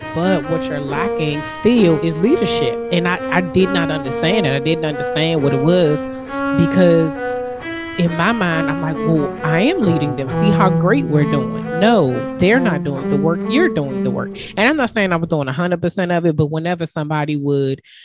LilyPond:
\new Staff \with { instrumentName = "double bass" } { \time 4/4 \tempo 4 = 134 dis'8 d'8 c'4 ais4 dis'4 | gis4 ais2 c'4 | cis'4 ais2 b4 | ais4 c'4 cis'2 |
b4 e'4 dis'4 cis'4 | a8 fis8 b4 b,4 e4~ | e4 a4 b4 c'4 | f4 g4 a4 g4 | }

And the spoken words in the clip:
But what you're lacking still is leadership. And I, I did not understand it. I didn't understand what it was because in my mind, I'm like, well, I am leading them. See how great we're doing. No, they're not doing the work. You're doing the work. And I'm not saying I was doing 100% of it, but whenever somebody would